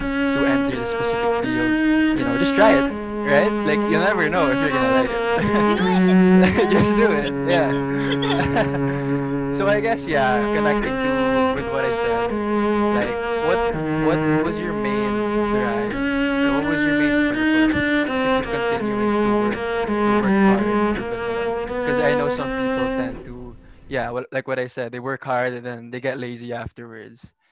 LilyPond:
\new Staff \with { instrumentName = "cello" } { \time 4/4 \tempo 4 = 83 cis'4 ais4 dis'4 cis'4 | gis2 cis'8 c'8 ais8 gis8 | fis4 gis4 cis2~ | cis2 gis4 c'4 |
ais4 gis4 ais4 dis4 | gis2 cis'4 d'4 | dis'8 d'8 c'8 ais8 gis4 ais8 gis8 | g8 gis8 ais4 b4 c'4 | }